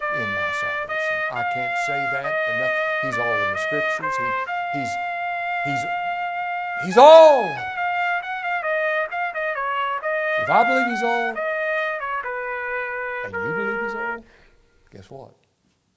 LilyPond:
\new Staff \with { instrumentName = "trumpet" } { \time 4/4 \tempo 4 = 135 d''2 dis''4 f''4~ | f''4 dis''2 d''4 | dis''4 c''4 f''2~ | f''2.~ f''8 gis''8~ |
gis''4 fis''8 f''4 fis''8 f''8 dis''8~ | dis''8 f''8 dis''8 cis''4 dis''4 f''8~ | f''8 fis''4 dis''4. cis''8 b'8~ | b'2 ais'2 | }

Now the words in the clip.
in my salvation. I can't say that enough. He's all in the scriptures. He, he's, he's, he's all. If I believe He's all, and you believe He's all, guess what?